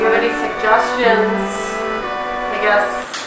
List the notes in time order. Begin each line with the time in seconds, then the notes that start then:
0.00 D4 F#4 A4 F#5
0.49 B3 D5
1.00 G3 G4 B4 E5
1.51 A3
2.02 B3 F#4 D5